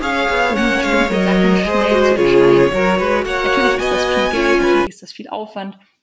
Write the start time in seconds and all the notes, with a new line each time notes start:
0.00 C#4 G#4 C#5 F5
0.29 B3
0.53 A#3 C#4 F#5
0.82 G#3 F5
1.09 F#3 A#4 D#5
1.63 G#3 G#4 C5
1.90 F#4
2.15 C#3 F4 G#4 C#5
2.71 F#3 F#4 A#4
2.97 G#3 B4
3.25 A#3 C#5 F#5
3.78 B3 D#5 G#5
4.31 C#4 F4 C#5
4.61 B4